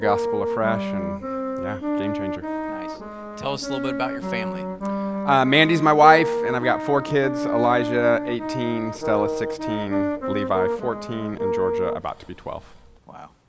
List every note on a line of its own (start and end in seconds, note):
0.00 0.60 A#3
0.61 1.20 G3
1.20 1.80 C4
1.80 2.40 D4
2.41 2.99 D#4
2.99 3.59 G#3
3.60 4.20 C#4
4.21 4.79 F#3
4.79 5.39 G3
5.39 5.99 G#3
5.99 6.58 A#3
6.58 7.18 D#4
7.20 8.38 D4
8.38 8.98 D#4
8.99 9.57 D#3
9.57 9.87 D#4
9.89 10.19 D4
10.20 10.50 C4
10.52 10.78 A#3
10.78 11.37 G#3
11.37 11.97 A#3